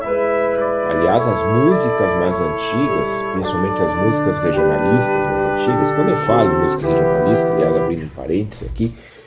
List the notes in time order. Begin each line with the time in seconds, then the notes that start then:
0.00 G#3 E4 B4 E5
0.60 D5
1.15 A3 A4 C#5
1.70 D5
2.30 C#5
2.85 G3
3.40 F#3 D4 D5
3.98 D3
4.52 G3 G4 B4
5.67 D3 A4
6.27 C4 F#4
6.81 E3 B3 E4 G4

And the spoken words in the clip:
Aliás, as músicas mais antigas, principalmente as músicas regionalistas mais antigas, quando eu falo em música regionalista, aliás, abrindo um parêntese aqui,